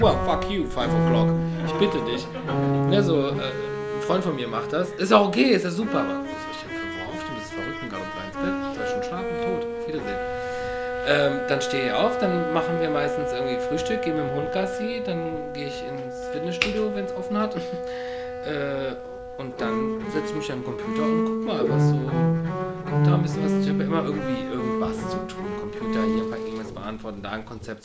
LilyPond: \new Staff \with { instrumentName = "double bass" } { \time 4/4 \tempo 4 = 72 fis4 e4 dis4 cis4 | gis2. cis'8 dis'8 | e'8 dis'8 e'8 dis'8 cis'8 b8 ais4 | b1~ |
b1~ | b2.~ b8 a8 | gis4 a4 d8 e8 fis8 d8 | g4 c'8 a8 fis8 gis8 a4 | }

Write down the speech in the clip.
Well, fuck you, 5 o'clock. Ich bitte dich. Ne, so, äh, Freund von mir macht das. Ist auch okay, ist ja super, aber warum soll ich denn um 5 Uhr aufstehen? Bist du verrückt? Bin gerade um 3 ins Bett, zwei Stunden schlafen, tot. Auf Wiedersehen. Ähm, dann stehe ich auf, dann machen wir meistens irgendwie Frühstück, gehen mit dem Hund Gassi, dann gehe ich ins Fitnessstudio, wenn es offen hat. äh, und dann setze ich mich an den Computer und guck mal, was so. Hab da ein bisschen was. Ich habe ja immer irgendwie irgendwas zu tun. Computer, hier ein paar E-Mails beantworten, da ein Konzept